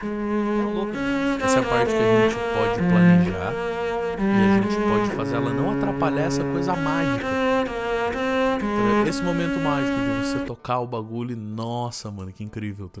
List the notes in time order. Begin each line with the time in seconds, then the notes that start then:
0.01 G#3
0.94 C#4
1.40 C4
1.63 A#3
1.86 A3
2.31 A#3
2.79 F3
3.29 A#3
4.18 G3
4.63 G#3
5.14 C#3
6.73 C#4
7.21 C4
7.66 A#3
8.13 C4
8.60 G#3
9.06 C#4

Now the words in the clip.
É louco demais. Essa é a parte que a gente pode planejar e a gente pode fazer ela não atrapalhar essa coisa mágica Tá Esse momento mágico de você tocar o bagulho e, nossa, mano, que incrível, tá